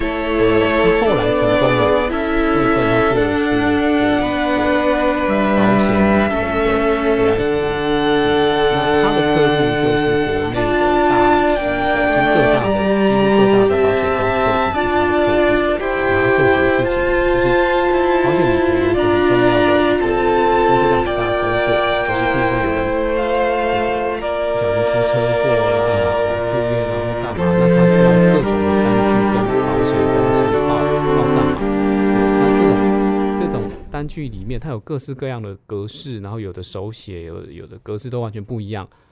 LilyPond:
<<
  \new Staff \with { instrumentName = "violin" } { \time 4/4 \tempo 4 = 57 cis''4 d''4 e''4 fis''4~ | fis''4 e''2 fis''4~ | fis''2 a''4 g''4 | ais''4 a''2 g''4 |
a''2 ais''4 a''4 | g''2 f''4 d''4~ | d''2 c''4 ais'4 | a'2 g'2 | }
  \new Staff \with { instrumentName = "violin" } { \time 4/4 a'4. gis'8 a'2 | b'2 a'2~ | a'2 d''2~ | d''4 e''4 d''4 c''4~ |
c''2 d''4 a'4 | d''4 c''2 ais'4~ | ais'2 a'4 g'4~ | g'4 fis'4 d'2 | }
  \new Staff \with { instrumentName = "viola" } { \time 4/4 e'4 d'4 e'4 d'4~ | d'2 cis'4 d'4~ | d'2 f'4 d'4 | g'2 f'4 g'4 |
f'1~ | f'4 e'4 f'2~ | f'2~ f'8 dis'8 d'4 | dis'4 d'8 c'8 ais2 | }
  \new Staff \with { instrumentName = "cello" } { \time 4/4 a4 b4 cis'4 d'4 | b4 g4 a4 d4~ | d2 d'4 ais8 a8 | g4 c'4 d'4 e'4 |
f'4 e'4 d'4 c'4 | ais4. a4. ais4~ | ais4 ais,4 f4 g4 | c4 d4 g2 | }
>>